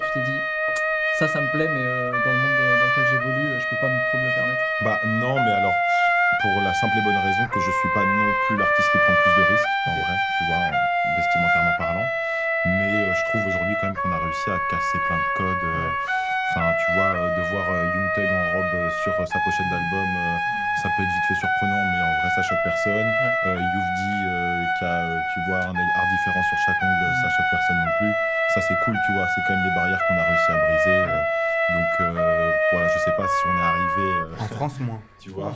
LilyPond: \new Staff \with { instrumentName = "trumpet" } { \time 4/4 \tempo 4 = 56 dis''2 d''4 dis''4~ | dis''4 f''4 g''4 c''4 | d''4 g''4 f''4 e''4~ | e''4 cis''2 fis''8 e''8 |
dis''2 gis''2 | fis''4 e''4 fis''2 | gis''4 fis''4 e''4 fis''4 | e''8 dis''8 e''4 dis''4 cis''4 | }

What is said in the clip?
tu t'es dit, ça, ça me plaît, mais euh, dans le monde de- dans lequel j'évolue, euh, je peux pas trop me le permettre. Bah, non, mais alors, pff, pour la simple et bonne raison que je suis pas non plus l'artiste qui prend le plus de risques, en vrai, tu vois, en vestimentairement parlant. Mais euh, je trouve aujourd'hui quand même qu'on a réussi à casser plein de codes. euh, Ouais. Enfin, tu vois, euh, de voir euh, Young Thug en robe sur euh, sa pochette d'album, euh, ça peut être vite fait surprenant, mais en vrai, ça choque personne. Ouais. Euh, Youvdi euh, qui a, tu vois, un art différent sur chaque ongle, ça choque personne non plus. Ça, c'est cool, tu vois. C'est quand même des barrières qu'on a réussi à briser. Ouais. euh, donc, euh, voilà, je sais pas si on est arrivé, euh, En France, moins. tu vois.